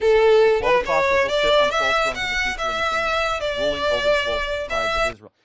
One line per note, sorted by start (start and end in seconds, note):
0.00 0.62 A4
0.62 0.83 B4
0.85 1.28 C#5
1.28 1.70 D5
1.70 2.13 E5
2.14 2.57 F#5
2.58 3.40 E5
3.40 4.68 D5
4.69 5.12 E5